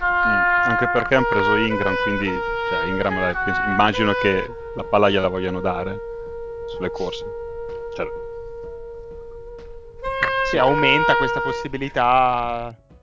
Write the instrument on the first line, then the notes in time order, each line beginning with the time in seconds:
oboe
0.00 F4
1.14 A#4
1.68 B4
2.26 A#4
3.09 G#4
3.33 F#4
3.93 B4
4.47 A#4
10.02 C5
10.57 A#4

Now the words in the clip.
Mm, anche perché hanno preso Ingram, quindi cioè, Ingram la, immagino che la palla gliela vogliano dare sulle corse. Cioè, si aumenta questa possibilità,